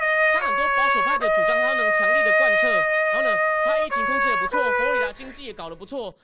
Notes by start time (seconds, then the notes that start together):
0.00 D#5
0.40 C#5
1.21 D#5
3.89 C#5
4.52 B4